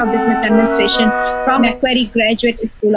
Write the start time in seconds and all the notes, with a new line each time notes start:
0.00 A3 C4 A4 F#5
0.46 A#3 C#4 G4 E5
0.69 F#4
0.90 B3 D#5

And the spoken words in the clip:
of Business Administration from Macquarie Graduate School